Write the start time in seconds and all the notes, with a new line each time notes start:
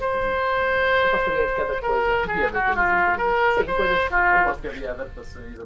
0.00 C5
1.82 A#4
2.27 G#4
2.54 F#4
2.75 F4
3.17 A#4
3.67 C5
4.10 F4